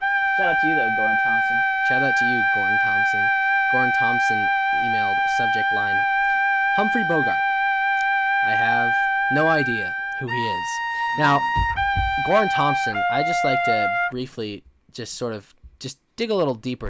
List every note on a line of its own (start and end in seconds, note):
0.00 10.27 G5
10.27 11.74 A#5
11.75 12.93 G5
12.94 14.11 F5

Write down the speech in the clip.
Shout out to you though, Goran Thompson. Shout out to you, Gorn Thompson. Gorn Thompson emailed subject line Humphrey Bogart. I have no idea who he is. Now, Gorn Thompson, I just like to briefly just sort of just dig a little deeper